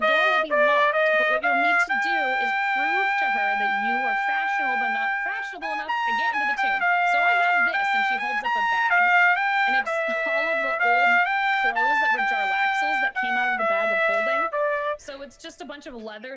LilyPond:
\new Staff \with { instrumentName = "trumpet" } { \time 4/4 \tempo 4 = 128 dis''4 d''4 dis''4 f''4 | g''1~ | g''1 | gis''8 ais''4 gis''8 g''8 f''4.~ |
f''8 g''4 gis''8 ais''4 f''4 | g''4 e''2 f''4 | g''4 a''4 g''2 | fis''4 e''2 d''4 | }